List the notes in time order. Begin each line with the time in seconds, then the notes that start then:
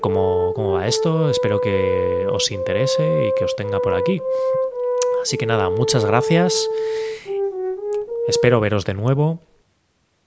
0.00 A4
0.55 G4
0.84 A4
1.10 B4
2.50 C5
3.60 B4
4.16 C5
4.71 B4
5.27 A4
7.25 G4
7.51 F#4
7.77 G#4
8.07 A#4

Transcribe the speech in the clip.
cómo, cómo va esto. Espero que os interese y que os tenga por aquí. Así que nada, muchas gracias. Espero veros de nuevo